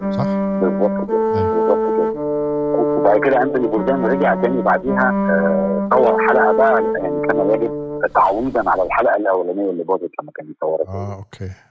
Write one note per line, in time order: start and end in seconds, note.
0.00 1.07 G3
1.07 2.13 A3
2.13 3.74 D3
3.75 4.82 F#3
4.86 5.89 G3
5.89 6.95 A3
6.95 8.03 D3